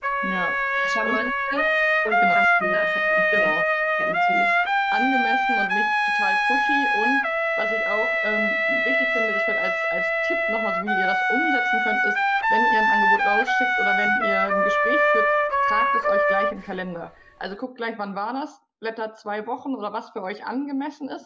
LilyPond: \new Staff \with { instrumentName = "trumpet" } { \time 4/4 \tempo 4 = 116 cis''2. dis''4 | f''4 dis''2. | f''4 g''2 gis''4~ | gis''2 e''2~ |
e''1~ | e''4 fis''2~ fis''8 g''8 | a''4. g''8 fis''4. e''8 | d''2 cis''4 d''4 | }